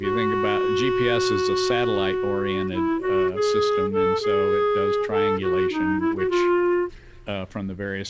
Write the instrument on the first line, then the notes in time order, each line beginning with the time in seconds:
clarinet
0.00 F#4
2.71 E4
3.00 F#4
3.32 G#4
3.91 A4
4.20 G#4
5.09 A4
5.40 F#4
5.70 D#4
5.99 E4
6.16 F#4
6.28 F4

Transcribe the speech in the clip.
you think about GPS is a satellite oriented uh, system, and so it does triangulation, which uh, from the various